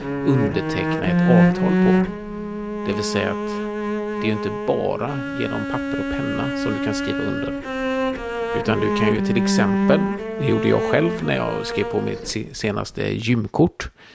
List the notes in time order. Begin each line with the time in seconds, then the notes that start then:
0.00 C#3
0.52 D#3
1.05 F3
1.54 F#3
2.05 G#3
5.08 C#4
7.64 C4
8.16 A#3
8.65 G#3
9.17 G3
10.18 A3
11.20 A#3